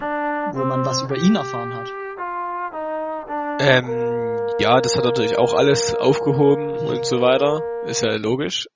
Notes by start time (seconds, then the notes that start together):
0.00 D4
0.55 C4
1.09 G4
2.17 F4
2.72 D#4
3.28 D4
3.83 A#3